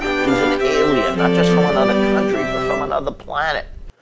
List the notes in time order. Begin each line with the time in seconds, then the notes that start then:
0.00 B3 D4 G4 G5
0.27 F5
0.58 C4 E5
1.14 F3 A4 D5
1.48 B3
1.61 A3
1.73 G3 B3 G4
2.31 C3 G3 E5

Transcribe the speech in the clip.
he's an alien, not just from another country, but from another planet.